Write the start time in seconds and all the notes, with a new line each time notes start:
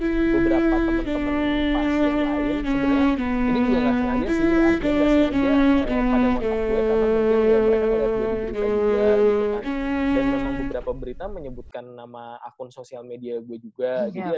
0.00 E4
1.05 D4
2.64 C#4
3.17 B3
4.27 E4
4.82 D4
5.31 C#4
5.88 B3
6.40 A3
8.53 G#3
9.64 C#4